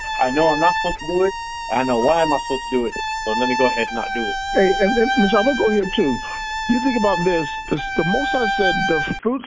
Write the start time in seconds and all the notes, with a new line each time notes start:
0.00 A5
0.99 A#5
2.92 A5
3.87 G5
5.82 A5
7.76 G5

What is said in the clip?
I know I'm not supposed to do it. I know why am I supposed to do it. So let me go ahead and not do it. Hey, and, and Michelle, I'm gonna go here too. You think about this. The, the Most High said the fruits